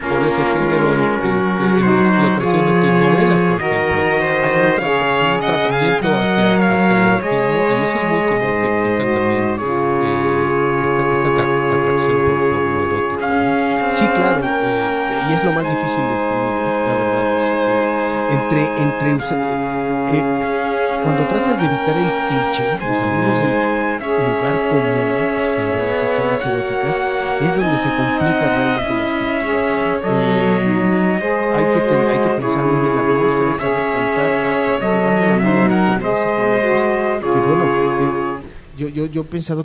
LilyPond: <<
  \new Staff \with { instrumentName = "trumpet" } { \time 4/4 \tempo 4 = 50 ais'4. c''8 cis''4 dis''4 | f''8 fis''16 gis''16 fis''8 f''8 dis''2 | cis''2. f''4 | g''4 gis''2. |
f''2 g''4 gis''4 | e''2 fis''4 gis''8 fis''8 | e''4 dis''2 cis''4 | e''4 dis''8 e''16 fis''16 dis''4 cis''4 | }
  \new Staff \with { instrumentName = "violin" } { \time 4/4 f'4 fis'4 gis'4 ais'8 c''8 | cis''8 dis''16 f''16 dis''8 cis''4. c''4 | gis'1 | ais'4 c''2. |
gis'2 ais'4 c''4 | cis''2. dis''4~ | dis''8 cis''4. c''4 gis'4 | cis''4. c''16 ais'16 c''4 gis'4 | }
  \new Staff \with { instrumentName = "saxophone" } { \time 4/4 cis'4. dis'8 f'4 fis'4 | gis'4 ais'4 gis'4. fis'8 | f'2. cis'4~ | cis'4 dis'2. |
cis'2. dis'4 | gis'2 fis'4 dis'4 | e'8 gis'8 a'8 dis'8 gis'8 fis'8 e'4 | gis'4 a'8 dis'8 gis'8 fis'8 f'4 | }
  \new Staff \with { instrumentName = "cello" } { \time 4/4 ais8 gis8 fis4 f4 dis4 | cis4 fis4 gis4 gis,4 | cis2. cis'8 c'8 | ais4 gis2. |
cis4 cis'8 c'8 ais4 gis4 | cis'4. b8 ais4 c'4 | cis'4 fis4 gis4 cis4 | cis'4 fis4 gis4 cis4 | }
>>